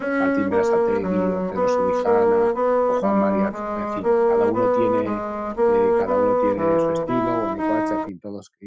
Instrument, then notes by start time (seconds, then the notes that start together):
bassoon
0.00 C#4
0.50 A#3
1.02 F#3
1.54 B3
2.04 A#3
2.54 B3
3.01 G3
3.52 G#3
4.02 A#3
4.53 B3
5.04 G#3
5.56 A#3
6.05 B3
6.56 E3
7.06 E4
7.57 D#4